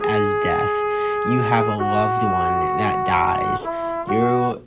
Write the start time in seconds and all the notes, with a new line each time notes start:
0.00 G#4
1.79 F#4
3.63 E4
4.07 F#4